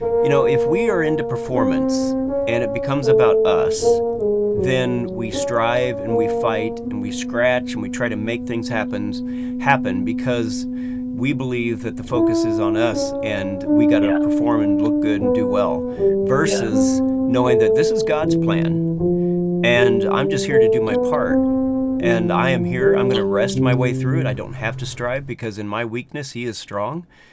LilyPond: \new Staff \with { instrumentName = "tuba" } { \time 4/4 \tempo 4 = 79 ais2 c'4 cis'4 | a4 ais8 gis8 fis4 cis'4 | ais4 b2.~ | b1 |
e'4 cis'4 d'2 | b4 g4 c'4 a4 | e4 f4 g4 a8 b8 | c'4 f4 g4 c4 | }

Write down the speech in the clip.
you know if we are into performance and it becomes about us then we strive and we fight and we scratch and we try to make things happen happen because we believe that the focus is on us and we got to Yeah. perform and look good and do well versus knowing that this is God's plan and I'm just here to do my part and I am here I'm going to rest my way through it I don't have to strive because in my weakness he is strong